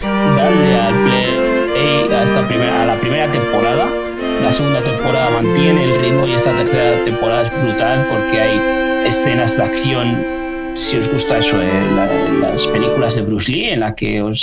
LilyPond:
<<
  \new Staff \with { instrumentName = "violin" } { \time 4/4 \tempo 4 = 144 d''2 ais'4 c''4 | d''4 dis''2 d''4~ | d''2 dis''4 d''8 dis''8 | f''4 c''2 d''8 e''8 |
f''4 g''2.~ | g''1~ | g''2. fis''4 | e''2 d''2 | }
  \new Staff \with { instrumentName = "violin" } { \time 4/4 ais'4 a'4 g'4 f'4~ | f'4 g'4 f'2~ | f'1 | ais'4 a'4 c''4 ais'4 |
a'4 d''4 c''2~ | c''1~ | c''2 a'2 | b'4 a'8 g'8 fis'2 | }
  \new Staff \with { instrumentName = "viola" } { \time 4/4 g'4 d'2 c'4 | ais2 c'4 ais4~ | ais2 c'4 ais4~ | ais4 f'2.~ |
f'2 e'2~ | e'1~ | e'2. d'4~ | d'4 cis'4 a2 | }
  \new Staff \with { instrumentName = "cello" } { \time 4/4 g4 fis4 g4 a4 | ais4 g4 a4 ais4~ | ais2 a4 ais4 | d8 dis8 f4 a4 ais8 c'8 |
d'8 c'8 ais4 c'2~ | c'1~ | c'2 cis'4 d'4 | g4 a4 d2 | }
>>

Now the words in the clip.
dadle al play a, esta primera, a la primera temporada. La segunda temporada mantiene el ritmo y esta tercera temporada es brutal porque hay escenas de acción si os gusta eso, eh, las películas de Bruce Lee, en las que os